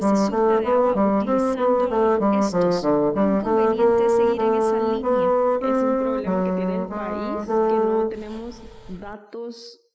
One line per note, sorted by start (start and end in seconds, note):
0.00 0.30 G3
0.30 0.61 A3
0.63 0.94 B3
0.94 1.25 G3
1.25 1.56 C4
1.56 1.88 B3
1.89 2.19 A3
2.19 2.50 G3
2.51 2.81 F3
2.81 3.12 D3
3.14 3.43 G3
3.43 3.75 A3
3.76 4.36 A#3
4.36 4.98 A3
5.02 5.60 B3
5.60 6.22 C4
6.25 6.88 F#3
6.89 7.47 G#3
7.47 8.09 A3